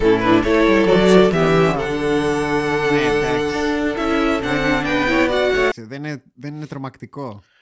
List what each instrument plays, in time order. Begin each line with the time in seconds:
0.00 cello A2, viola C#4, violin E4 A4
0.20 viola D4, violin B4
0.43 cello A3, viola E4, violin A4 C#5
0.66 cello G3
0.85 cello F#3, viola F#4, violin D5
1.31 cello E3, viola B3, violin G4 E5
1.55 viola C#4
1.76 cello D3, viola D4, violin A4 F#5
3.52 cello D4
3.96 cello C#4, viola E4, violin E5
4.41 cello C4, viola D4, violin F#5
4.84 cello B3, violin B4 G5
5.07 viola E4, violin C#5
5.28 viola F#4, violin D5 F#5
5.54 cello A3, violin C#5